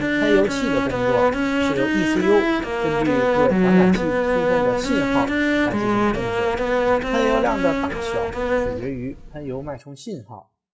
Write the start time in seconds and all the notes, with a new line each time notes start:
0.00 D4
0.47 C#4
0.90 B3
1.33 C#4
1.76 D#4
2.20 E4
2.63 A#3
3.06 B3
3.50 F#3
3.96 B3
4.84 C#4
5.28 D4
5.72 G#3
6.14 A#3
6.58 B3
7.02 C4
7.46 C#4
7.92 A#3
8.33 B3